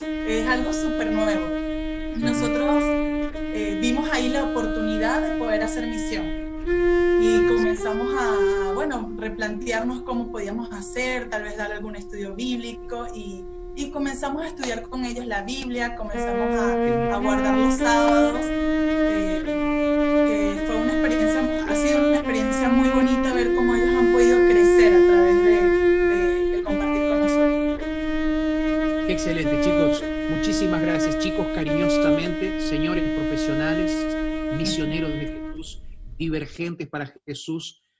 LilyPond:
\new Staff \with { instrumentName = "viola" } { \time 4/4 \tempo 4 = 54 dis'2 d'4 dis'4~ | dis'2 f'4 g'4 | f'1~ | f'2~ f'8 ais4 c'8 |
d'8 dis'4 d'4 dis'4 d'8 | c'4 f'2. | d'4 dis'4. d'8 dis'4~ | dis'8 d'8 dis'2. | }